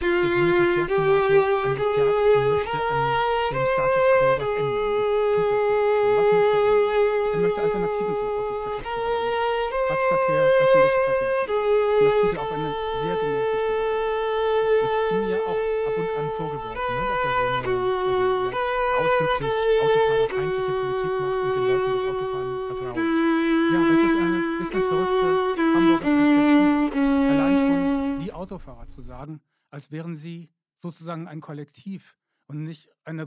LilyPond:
\new Staff \with { instrumentName = "violin" } { \time 4/4 \tempo 4 = 68 f'4 g'4 gis'4 ais'4 | c''4 gis'2.~ | gis'2 ais'4 c''4~ | c''4 gis'4 a'2~ |
a'2. b'4 | fis'4 b'4 a'4 fis'4~ | fis'2 e'2 | fis'4 e'8 d'4 cis'4. | }